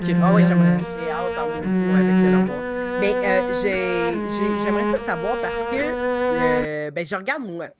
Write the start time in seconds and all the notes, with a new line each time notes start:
0.00 F3
0.79 A#3
1.63 F#3
2.47 B3
3.73 A#3
4.13 G#3
4.96 A#3
5.80 B3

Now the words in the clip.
qu'il ah revienne. j'ai hâte en maudit, moi, avec de le revoir. Mais euh, j'aimerais ça savoir parce que euh, ben, je regarde moi.